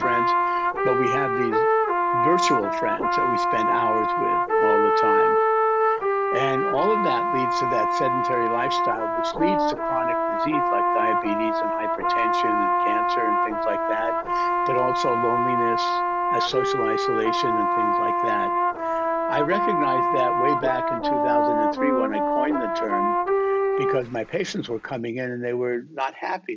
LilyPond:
\new Staff \with { instrumentName = "trombone" } { \time 4/4 \tempo 4 = 80 f'4 g'4 a'8 f'4 e'8 | f'2 a'2 | g'4 f'2. | e'8 d'8 e'4 f'4 e'4 |
f'2 e'4 f'4~ | f'2 g'4 f'4~ | f'4 e'4 f'4. e'8 | d'4 c'8 d'8 e'8 f'8 g'4 | }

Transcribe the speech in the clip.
friends, but we have these virtual friends that we spend hours with all the time. And all of that leads to that sedentary lifestyle, which leads to chronic disease like diabetes and hypertension and cancer and things like that, but also loneliness, social isolation, and things like that. I recognized that way back in 2003 when I coined the term because my patients were coming in and they were not happy.